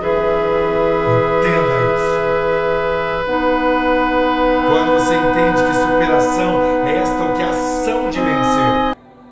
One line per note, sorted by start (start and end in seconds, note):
0.00 3.26 E3
0.00 3.24 G#4
0.00 8.13 B4
0.00 3.25 E5
3.25 8.12 B3
3.25 8.93 D#4
3.25 8.12 F#5
8.13 8.93 C4
8.13 8.93 D#5
8.13 8.93 G#5